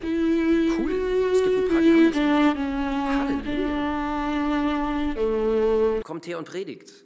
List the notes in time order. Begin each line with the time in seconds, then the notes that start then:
0.02 E4
0.87 F#4
1.69 E4
2.13 D4
2.55 C#4
3.45 D4
5.15 A3